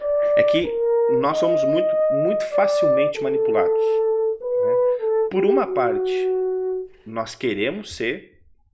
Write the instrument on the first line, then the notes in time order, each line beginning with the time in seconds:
horn
0.00 D5
0.63 A#4
1.26 D#5
2.51 D5
3.14 A4
4.40 B4
4.99 A4
5.33 G4
5.63 F#4